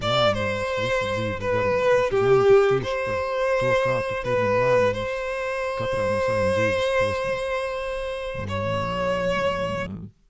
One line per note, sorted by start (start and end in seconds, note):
0.01 0.33 D5
0.33 1.39 C5
1.40 2.10 B4
2.10 2.80 G4
2.82 4.24 C5
4.24 4.93 B4
4.93 8.46 C5
8.48 9.87 C#5